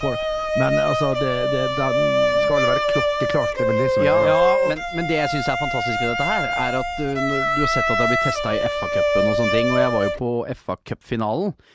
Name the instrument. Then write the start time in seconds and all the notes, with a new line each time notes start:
violin
0.00 D#5
1.14 D5
3.56 C5
4.76 F5
7.15 E5
8.35 D5